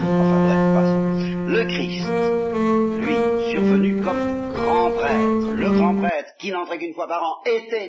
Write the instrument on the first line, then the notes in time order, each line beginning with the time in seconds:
double bass
0.00 F3
2.04 A#3
2.53 A3
3.05 A#3
3.54 G3
4.04 C4
4.56 A#3
5.08 A3
5.59 G3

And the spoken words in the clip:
enfin bref, passons. Le Christ, lui, survenu comme grand prêtre, le grand prêtre qui n'entrait qu'une fois par an, était